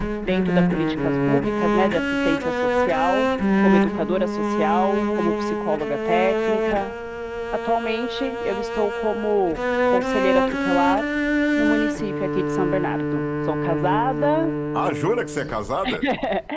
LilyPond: \new Staff \with { instrumentName = "cello" } { \time 4/4 \tempo 4 = 124 gis8 fis8 f8 dis8 cis4 gis4 | cis'4 b4 c'4 g4 | gis1 | a2 ais2~ |
ais2.~ ais8. b16~ | b8. c'4 cis'4 d'4~ d'16~ | d'8. d2.~ d16~ | d1 | }